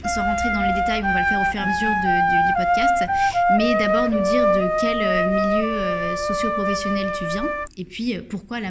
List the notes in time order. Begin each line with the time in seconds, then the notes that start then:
0.03 F5
1.02 G5
1.56 G#5
2.05 G5
2.54 F5
3.07 G5
3.33 F5
3.58 D#5
4.11 D5
4.59 D#5
5.61 D5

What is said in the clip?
sans rentrer dans les détails, on va le faire au fur et à mesure du podcast, mais d'abord nous dire de quel euh, milieu socio-professionnel tu viens et puis pourquoi la